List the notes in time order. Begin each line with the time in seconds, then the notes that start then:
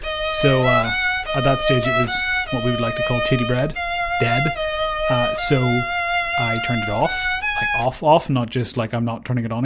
0.03 D#5
0.63 E5
0.83 F#5
1.25 D#5
1.84 E5
2.07 F#5
2.46 D#5
3.75 F5
4.55 D#5
5.37 F5
7.03 F#5
7.41 G#5